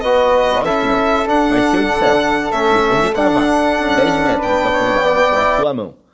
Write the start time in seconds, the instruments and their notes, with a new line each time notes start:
0.00 bassoon B3, trombone F#4, flute B4, violin D#5
0.63 bassoon C#4, trombone E4, flute A4, violin E5
1.26 trombone D4, bassoon D4, violin F#5
1.90 bassoon D3
2.51 bassoon A3, trombone C#4, violin E5
3.14 trombone D4, bassoon D4, violin F#5
3.79 bassoon C#4
4.36 bassoon B3, flute B4, violin G5
4.73 flute C#5
5.01 trombone B3, flute D5
5.34 trombone E4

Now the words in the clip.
lógico que não. Mas se eu disser que depois de cavar 10 metros de profundidade com a sua mão,